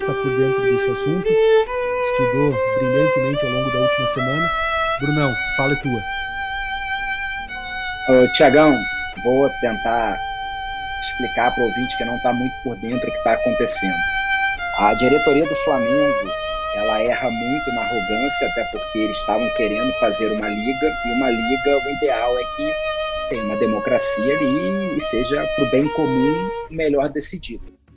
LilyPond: \new Staff \with { instrumentName = "violin" } { \time 4/4 \tempo 4 = 72 g'4. a'8 b'4 c''4 | d''4 e''4 fis''4 g''4~ | g''4 fis''2 g''4~ | g''2.~ g''8 dis''8~ |
dis''8 g''4 f''4 cis''4 dis''8~ | dis''8 f''2 dis''4.~ | dis''8 f''2 dis''4. | cis''2 dis''4 ais'4 | }